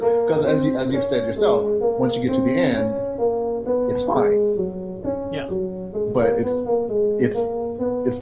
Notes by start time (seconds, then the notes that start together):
0.01 A#3
0.46 C4
0.93 C#4
1.36 G#3
1.80 A#3
2.28 C4
2.75 C#4
3.18 A#3
3.65 B3
4.12 G#3
4.56 F#3
5.03 C#4
5.49 F#3
5.93 G#3
6.20 A#3
6.43 B3
6.65 A#3
6.88 G#3
7.34 A#3
7.78 B3